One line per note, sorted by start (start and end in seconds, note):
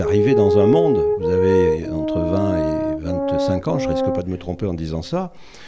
0.00 1.20 G#4
1.20 1.80 A#4
1.82 3.01 D#4
3.01 3.62 C#4
3.66 4.26 C4